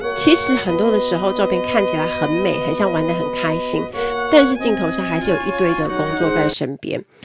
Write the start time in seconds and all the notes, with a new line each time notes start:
0.00 A#3 F#4 C#5 F#5
0.65 B3 B4 D#5
3.91 A#3 C#5 F#5
4.54 C4 D#5 G#5
5.21 C#4 F4 C#5
5.87 F#3 D#4 F#5
6.18 G#3 C5